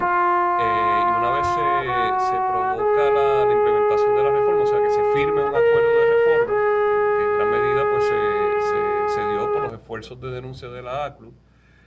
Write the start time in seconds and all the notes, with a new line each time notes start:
0.00 F4
1.85 F#4
2.77 G#4
5.54 A#4
6.47 G#4